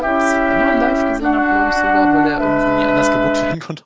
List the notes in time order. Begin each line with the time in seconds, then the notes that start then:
0.00 C#4 E4 G4 E5
1.20 D4 F#4 F#5
2.37 G#3 B4 E5